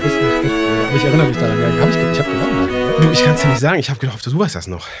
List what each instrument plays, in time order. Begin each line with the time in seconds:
0.00 cello C#4, viola E4, violin G#4 E5
0.22 cello B3
0.42 cello A3, violin C#5 F#5
0.88 cello B3, viola D#4, violin B4
1.08 violin F#4
1.32 cello E3, viola B3, violin G#4 E5
2.22 cello A#3, viola C#4, violin F#4
2.68 viola B3, cello B3, violin D#5
2.90 viola A#3
3.12 viola B3, violin B4
3.35 viola C#4, violin A#4 E5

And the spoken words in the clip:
bis mir schlecht wurde. Aber ich erinnere mich daran, ja, ich habe ich, ich hab gewonnen nachher, oder? Du, ich kann es dir nicht sagen, ich habe gehofft, du weißt das noch.